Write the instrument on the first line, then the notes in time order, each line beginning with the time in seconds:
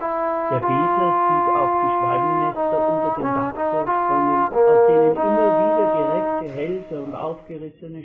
trombone
0.00 E4
0.61 F4
2.55 D#4
3.21 C#4
3.55 D#4
3.86 F4
4.53 A#3
5.15 D#4